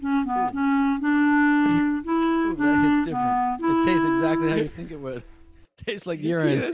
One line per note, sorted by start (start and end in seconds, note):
0.00 0.24 C#4
0.24 0.50 B3
0.52 1.00 C#4
1.00 2.03 D4
2.03 2.55 E4
2.55 3.07 D4
3.09 3.59 B3
3.59 4.62 E4